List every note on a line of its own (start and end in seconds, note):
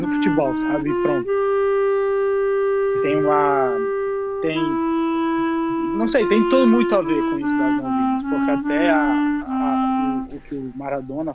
0.00 0.41 D4
0.41 0.82 D#4
0.84 1.24 F4
1.24 4.52 G4
4.52 6.17 E4
6.17 6.99 F4
7.00 7.39 E4
7.39 7.80 D4
7.80 8.21 C4
8.21 8.61 C#4
8.61 9.43 D4
9.44 10.27 C4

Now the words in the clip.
no futebol, sabe? E pronto. Tem uma tem não sei, tem tudo muito a ver com isso das Malvinas, porque até a, a, o, o, que o Maradona